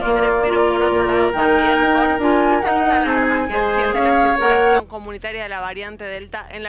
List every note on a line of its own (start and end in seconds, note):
0.00 0.46 A#3
0.00 0.88 A#3
0.00 0.44 F4
0.00 1.30 D5
0.46 1.33 F4
0.46 3.03 A#4
0.88 1.32 A#2
1.32 1.77 D#3
1.32 2.20 D#4
1.32 2.19 G5
1.81 2.18 D#4
2.18 2.62 D4
2.18 2.62 F4
2.18 2.61 G#5
2.61 3.49 D#4
2.61 3.04 D#4
2.61 3.04 F#5
3.03 3.48 C4
3.03 3.47 G#4
3.03 3.93 G#5
3.50 3.93 G#3
3.50 4.37 G#4
3.50 3.94 C5
3.93 4.36 C#4
3.93 4.80 C#5
3.93 4.37 F5
4.37 4.80 A#3
4.37 4.80 A#4
4.37 4.80 F#5